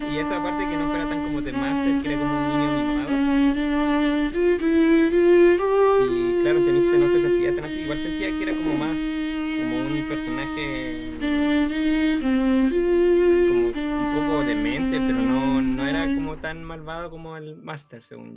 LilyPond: \new Staff \with { instrumentName = "viola" } { \time 4/4 \tempo 4 = 118 d'2. cis'4 | d'2 cis'4 d'4~ | d'8 f'8 e'4 f'4 g'4 | f'2. dis'4~ |
dis'1~ | dis'2 d'4 dis'4 | c'4 f'2 d'4~ | d'4 c'2 cis'4 | }